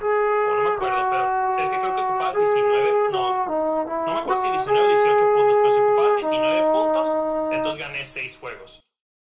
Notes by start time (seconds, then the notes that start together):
0.00 G#4
0.80 F#4
2.33 G#4
3.11 F#4
3.47 D#4
3.86 E4
4.28 F#4
4.67 G#4
6.21 D#4